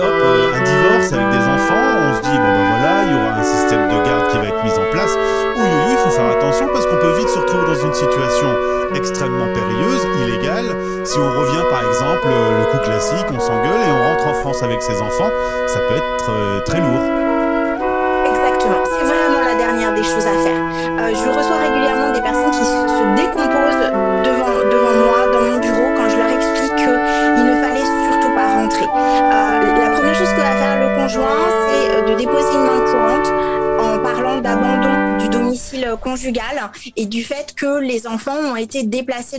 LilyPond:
<<
  \new Staff \with { instrumentName = "flute" } { \time 4/4 \tempo 4 = 54 e''4 b'4 g''8. fis''4~ fis''16 | e''4 fis''8 e''8 d''8 cis''8 d''4 | cis''2 dis''4 e''4 | fis''4 dis''2 e''4 |
fis''4 gis''2 fis''4~ | fis''4 e''4 d''4 e''4 | fis''4 a''8 g''16 a''16 g''8 fis''8 e''4~ | e''4 d''2 b'4 | }
  \new Staff \with { instrumentName = "oboe" } { \time 4/4 b'8 a'8 g'4 b'4 a'8 b'8 | cis''2 b'8 ais'8 b'4 | ais'2 b'2 | cis''4 b'2~ b'8 ais'8 |
b'2. c''4 | b'8 a'8 g'8 a'8 b'4 a'4~ | a'2 d''2 | cis''4 a'2 g'4 | }
  \new Staff \with { instrumentName = "clarinet" } { \time 4/4 g'8 fis'8 e'4 d'8 e'8 fis'8 gis'8 | a'8 g'8 fis'2.~ | fis'2. gis'4 | fis'2. e'4 |
fis'4 e'2. | d'4 e'8 fis'8 g'4 e'4 | d'4 e'4 d'4 b'4 | a'8 g'8 fis'2 d'4 | }
  \new Staff \with { instrumentName = "bassoon" } { \time 4/4 e8 fis8 g8 a8 b8 cis'8 d'4 | a4 ais4 b4 b,4 | fis2 b4 ais8 gis8 | ais4 b2 cis'4 |
dis'4 e'4 e4 a4 | b4 c'4 b4 cis'4 | d'4 cis'4 b8 a8 g4 | a4 d2 g4 | }
>>